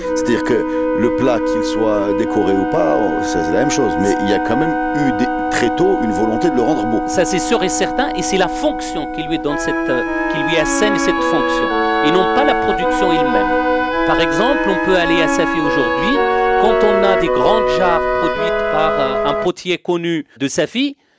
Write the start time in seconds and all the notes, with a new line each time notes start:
0.00 B3 D#4 B4
2.24 F#5
9.45 E4 G#5
10.05 D#4
10.56 C#4 C#5
11.15 B3
11.68 A3 F#5
12.78 B3 D#4 B4
13.90 E4 G#5
14.45 D#4
15.00 C#4 C#5
15.61 B3
16.11 A#3 F#4 F#5
16.68 E5
17.24 B3 B4 D#5
18.34 G#3 G#4 E5